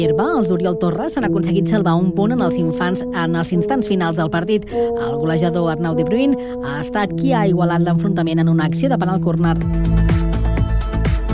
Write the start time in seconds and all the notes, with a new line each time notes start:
0.00 A3
1.21 E3
2.36 B3
3.52 G#3
4.71 A#3
5.91 B3
7.06 E3